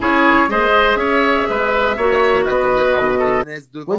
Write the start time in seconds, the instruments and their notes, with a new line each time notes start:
0.00 bassoon C#4, clarinet E4, oboe G#4, flute C#5
0.49 bassoon G#3, clarinet G#4, oboe C5, flute D#5
0.95 bassoon C#4, oboe C#5, flute E5
1.49 bassoon G#3, oboe B4
1.96 bassoon A#3, clarinet F#4, oboe C#5
2.45 bassoon B3, oboe B4, flute D#5
2.98 bassoon B2
3.18 oboe A4